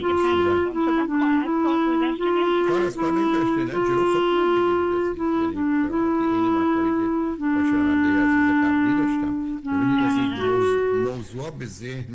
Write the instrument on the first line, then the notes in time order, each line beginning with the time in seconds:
clarinet
0.00 F4
0.71 E4
1.07 D4
1.43 E4
2.17 F4
2.94 E4
3.71 F4
5.15 E4
5.52 D4
5.89 E4
7.37 D4
9.62 C#4
10.36 F#4